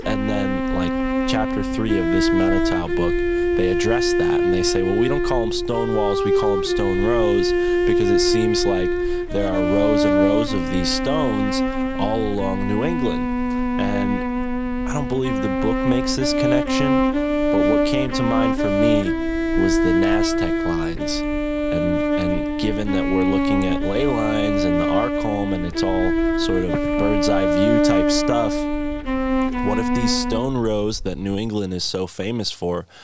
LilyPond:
\new Staff \with { instrumentName = "viola" } { \time 4/4 \tempo 4 = 63 c'2 e'4 f'4~ | f'2 g'4 f'4~ | f'4.~ f'16 dis'16 d'4 c'4~ | c'4 b2. |
c'4 d'8 c'8 d'4 c'8 d'8 | e'2 d'2 | cis'4 d'2 e'4 | d'2~ d'8 c'8 b4 | }